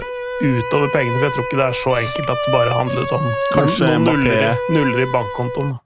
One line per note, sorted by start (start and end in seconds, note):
0.00 1.87 B4
1.90 2.85 D5
2.85 3.81 C#5
3.81 5.71 B4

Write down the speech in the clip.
det utover pengene. For jeg tror ikke det er så enkelt at det bare handlet om Kanskje noen, nuller, i- nuller i bankkontoen.